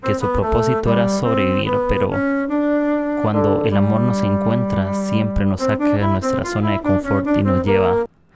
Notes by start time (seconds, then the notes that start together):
0.03 C4
0.20 B3
0.41 A3
0.84 G3
1.23 C4
1.65 B3
2.10 C#4
2.48 D4
3.32 D3
3.70 G3
5.58 C4
5.78 D4
5.99 E4
6.21 C4
6.43 F4
6.62 E4
6.83 D4
7.03 C#4
7.24 D4
7.44 C4
7.65 A#3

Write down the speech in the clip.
que su propósito era sobrevivir, pero cuando el amor nos encuentra siempre nos saca de nuestra zona de confort y nos lleva